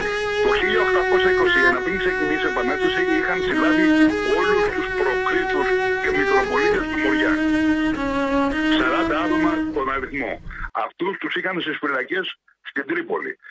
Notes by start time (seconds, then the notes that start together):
0.00 G#4
0.59 F#4
1.45 F4
1.73 F#4
3.51 D#4
4.09 G#4
4.69 F#4
6.14 G4
6.44 G#4
6.77 D#4
7.95 C#4
8.51 D#4
8.81 E4
9.10 D#4